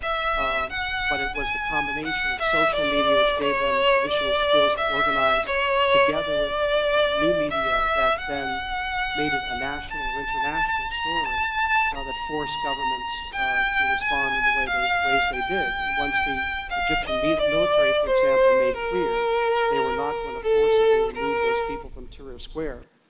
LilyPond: \new Staff \with { instrumentName = "violin" } { \time 4/4 \tempo 4 = 88 e''4 fis''4 gis''4 fis''8 e''8 | d''4 cis''4 d''4 e''4 | cis''4 d''2 e''4 | fis''2~ fis''8 a''4. |
ais''8 a''4 ais''2 g''8~ | g''8 gis''4 f''4 g''4.~ | g''8 f''8 dis''8 d''4 c''4 ais'8~ | ais'2 a'4 ais'4 | }